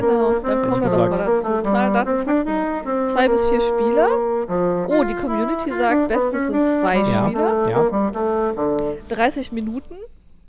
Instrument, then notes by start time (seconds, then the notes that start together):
bassoon
0.00 A#3
0.42 C4
0.83 F3
1.25 A#3
1.42 A3
1.63 G3
2.04 C4
2.26 D4
2.45 D#4
2.84 C4
3.25 A#3
4.48 F3
4.89 F4
5.27 E4
5.69 F4
5.88 D4
6.12 B3
6.31 C#4
6.51 D4
6.93 G3
7.32 A3
7.72 A#3
7.91 G3
8.13 A3
8.55 D3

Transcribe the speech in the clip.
Genau, dann kommen wir gesagt. doch mal dazu. Zahlen, Daten, Fakten. Zwei bis vier Spieler. Oh, die Community sagt, Bestes sind zwei ja, Spieler. Ja. 30 Minuten.